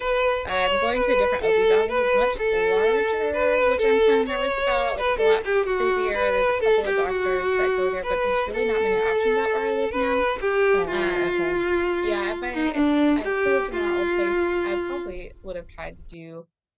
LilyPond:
\new Staff \with { instrumentName = "violin" } { \time 4/4 \tempo 4 = 127 b'4 cis''4 b'4 a'4 | b'4 a'2 b'4 | a'4 cis''4. b'8 a'8 g'8 | fis'4 b'4 a'8 g'8 fis'4~ |
fis'4 b'4 a'2~ | a'4 b'4 g'4 f'4~ | f'2~ f'8 dis'8 d'4 | g'4 f'2. | }